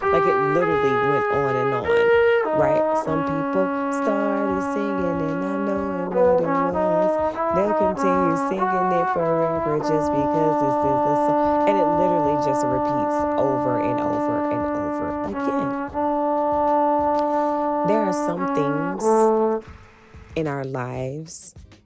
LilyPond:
\new Staff \with { instrumentName = "trombone" } { \time 4/4 \tempo 4 = 98 g'4 gis'2 ais'4 | dis'4 cis'2.~ | cis'2 b8 cis'8 dis'4 | e'8 dis'8 cis'4 fis'4 e'4 |
d'1~ | d'1~ | d'4 cis'4 d'2~ | d'2 cis'4 a4 | }